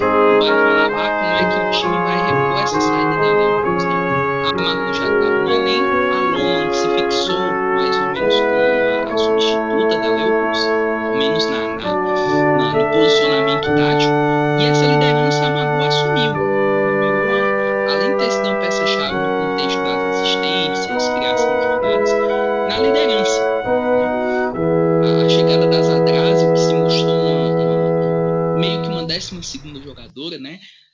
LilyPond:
<<
  \new Staff \with { instrumentName = "trumpet" } { \time 4/4 \tempo 4 = 66 gis'8 ais'8 c''4 cis''4 c''4 | cis''4 ais'4 cis''4 gis'4 | a'4 b'4 cis''2~ | cis''4 d''4 e''4 fis''4~ |
fis''2 d''2 | e''4 fis''2. | e''8 fis''2~ fis''8 e''4~ | e''1 | }
  \new Staff \with { instrumentName = "horn" } { \time 4/4 dis'4 gis'2.~ | gis'4. fis'4. f'4 | fis'4 e'2.~ | e'4 fis'4 a'2~ |
a'2 b'2~ | b'4 ais'2 b'4~ | b'4 cis''4 b'8 fis'8 gis'4~ | gis'1 | }
  \new Staff \with { instrumentName = "trombone" } { \time 4/4 c'8 cis'8 dis'4 f'4 fis'8 dis'8 | cis'1~ | cis'4 b4 a2~ | a4 d'4. cis'8 d'4~ |
d'2. g'4~ | g'4 cis'2 dis'4 | e'2 dis'4 b4~ | b1 | }
  \new Staff \with { instrumentName = "tuba" } { \time 4/4 gis4. fis8 f8 cis8 dis8 gis8 | f8 cis8 fis8 gis8 ais8 b8 cis'4 | fis4 gis4 a2~ | a4 fis8 d8 a4 d4~ |
d2 g2~ | g4 fis2 b8 ais8 | gis4 a4 b4 e4~ | e1 | }
>>